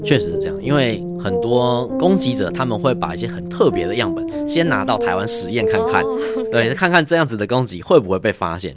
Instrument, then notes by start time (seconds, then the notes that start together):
tuba
0.00 G#3
0.31 G3
0.64 F3
1.27 A#3
1.88 C4
2.48 F3
3.71 F4
4.00 E4
4.31 D4
4.65 C4
4.95 A#3
5.57 A3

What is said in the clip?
确实是这样，因为很多攻击者他们会把一些很特别的样本先拿到台湾实验看看，哦、对，看看这样子的攻击会不会被发现。